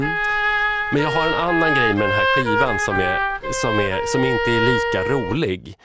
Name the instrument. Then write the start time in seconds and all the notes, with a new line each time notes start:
oboe
0.01 G#4
0.97 A#4
1.47 G#4
1.96 C5
2.44 A#4
2.67 G#4
2.89 G4
3.43 C5
3.90 A#4